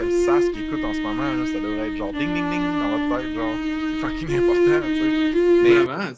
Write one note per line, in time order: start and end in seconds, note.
0.00 0.53 F4
0.53 2.13 D#4
2.13 3.18 D4
3.18 4.25 D#4
4.28 4.82 F4
4.82 5.33 D#4
5.33 5.86 F4